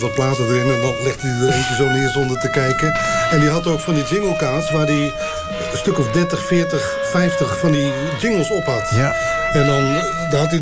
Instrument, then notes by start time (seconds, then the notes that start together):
violin
0.00 C#5
1.18 F#5
2.34 E5
3.52 D#5
5.88 C#5
8.21 E5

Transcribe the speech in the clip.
wat platen erin... en dan legde hij er eentje zo neer zonder te kijken. En die had ook van die jinglekaarts... waar hij een stuk of 30, 40, 50 van die jingles op had. Ja. En dan eh, daar had hij